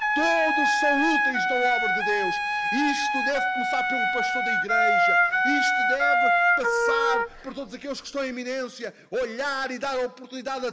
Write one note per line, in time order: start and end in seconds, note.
0.00 1.33 G#5
1.33 2.00 F#5
2.00 3.33 G#5
3.34 4.67 F#5
4.67 5.31 F5
5.31 5.98 F#5
5.98 6.63 F5
6.63 7.29 A#4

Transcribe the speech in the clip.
Todos são úteis na obra de Deus. Isto deve começar pelo pastor da igreja. Isto deve passar por todos aqueles que estão em eminência, olhar e dar oportunidade a